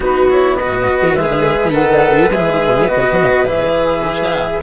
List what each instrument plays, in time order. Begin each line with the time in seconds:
0.00 bassoon B3, cello D#4, viola F#4, flute B4
0.29 cello E4, flute C#5
0.56 cello F#4, viola B4, flute D#5
1.14 bassoon G#3, cello G#4, flute E5
1.71 bassoon D#3, cello A4, flute F#5
2.29 bassoon G#3, cello G#4, flute E5
2.87 bassoon B3, cello F#4, flute D#5
3.45 bassoon E3, cello G#4, flute E5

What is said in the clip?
ನಾನು ಅಷ್ಟೇ ಹೇಳಬಲ್ಲೆ ಹೊರತು ಈಗ ಈಗಿನ ಹುಡುಗ ಒಳ್ಳೆ ಕೆಲಸ ಮಾಡ್ತಾರೆ. ಬಹುಶಃ